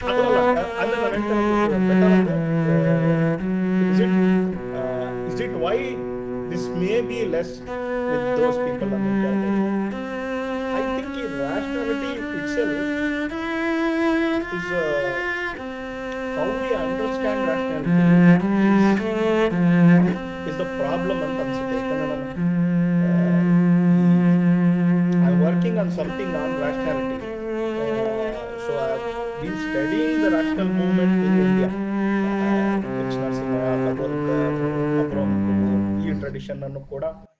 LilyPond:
\new Staff \with { instrumentName = "cello" } { \time 4/4 \tempo 4 = 53 b8 ais8 gis8 fis8 e4 fis4 | b,2~ b,8. b4 g16~ | g8. c'4 cis'4 d'4 e'16~ | e'8. f'4 c'2 f16~ |
f16 g8 a8 f8 c'2 f16~ | f2. c'4 | a4 ais4 dis'4 fis4 | g4 c4 d4 g,4 | }